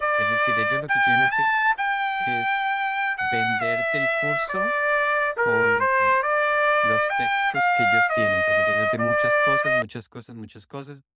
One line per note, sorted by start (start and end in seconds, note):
0.00 0.85 D5
0.88 1.31 G5
1.31 1.75 A5
1.77 3.17 G5
3.17 3.60 F#5
3.60 4.48 E5
4.48 5.36 D5
5.36 5.79 A#4
5.79 6.22 C5
6.22 7.09 D5
7.09 7.53 G5
7.54 8.09 F5
8.09 8.96 D#5
8.98 9.63 D5
9.63 9.82 D#5